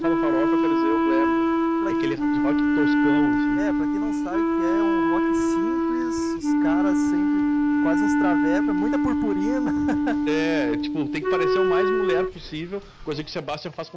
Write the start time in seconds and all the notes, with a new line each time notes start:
0.00 E4
2.17 D4
4.30 E4
6.40 D4
11.22 F#4